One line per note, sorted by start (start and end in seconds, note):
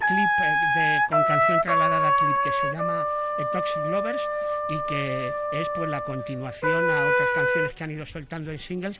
0.00 1.10 G#5
1.11 1.66 E5
1.67 2.77 C#5
2.77 6.62 D5
6.62 7.72 B4